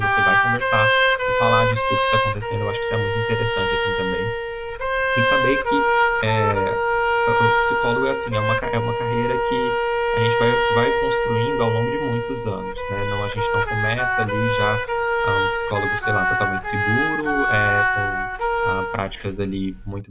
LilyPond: \new Staff \with { instrumentName = "oboe" } { \time 4/4 \tempo 4 = 101 g'4 c''4 b'4 c''4 | ais'1 | c''4. ais'4 a'8 ais'4~ | ais'2 c''8 ais'4.~ |
ais'1~ | ais'4. b'4 ais'8 gis'8 fis'8 | b'4 ais'4. gis'8 fis'4 | gis'4 fis'2 ais'4 | }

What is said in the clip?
você vai conversar e falar disso tudo que está acontecendo. Eu acho que isso é muito interessante, assim, também. E saber que é, o psicólogo é assim, é uma, é uma carreira que a gente vai, vai construindo ao longo de muitos anos, né? Não, a gente não começa ali já um psicólogo, sei lá, totalmente seguro, é, com uh, práticas ali muito